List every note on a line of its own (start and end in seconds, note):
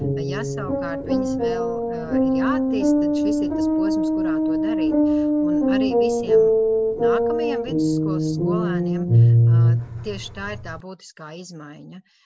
0.00 0.68 C#3
0.68 1.03 C#4
1.08 1.39 C4
1.39 2.08 A#3
2.10 2.80 C4
2.80 3.49 D4
3.50 4.90 D#4
4.91 5.60 D4
5.60 5.90 C4
5.90 6.25 A#3
6.27 6.96 A3
6.98 7.67 A#3
7.67 8.37 D#3
8.39 9.08 F3
9.08 9.78 A#2